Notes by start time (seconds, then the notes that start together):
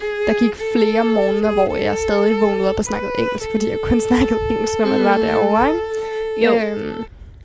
0.00 G#4
0.58 A4
1.42 G#4
1.69 A4
2.85 B4
3.39 A4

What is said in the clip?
der gik flere måneder, hvor jeg stadig vågnede op og snakkede engelsk, fordi jeg kun snakkede engelsk, når man mm. var derovre, ikke? Jo. Øhm.